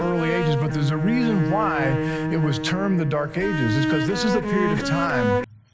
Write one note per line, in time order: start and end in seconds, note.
0.00 0.68 A#3
0.68 3.40 D#3
3.40 4.08 D#4
4.10 4.43 B3
4.43 4.77 G#3
4.80 5.10 C#4
5.10 5.44 B3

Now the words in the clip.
early ages. But there's a reason why it was termed the Dark Ages, is because this is a period of time